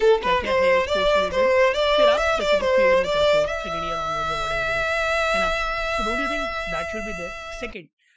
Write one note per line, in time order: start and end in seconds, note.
0.00 0.21 A4
0.22 0.43 B4
0.45 0.87 C5
0.87 1.30 D5
1.31 1.74 C5
1.74 2.17 D5
2.17 2.39 E5
2.39 2.60 D5
2.60 3.04 C5
3.04 3.46 D5
3.46 7.70 E5